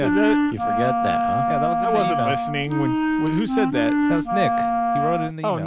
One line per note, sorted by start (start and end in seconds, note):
0.00 0.53 D4
0.56 2.67 A#3
2.67 3.45 D#4
3.45 3.71 C4
3.71 4.23 D4
4.24 5.29 A#3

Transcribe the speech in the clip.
said that? You forget that, huh? Yeah, that was. In I the wasn't email. listening when who said that? That was Nick. He wrote it in the Oh, email.